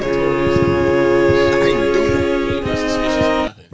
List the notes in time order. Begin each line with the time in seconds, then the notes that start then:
0.00 C#3 F4 G#4 C#5
1.77 C#4
2.62 C4 D#4 D#5
3.04 A#4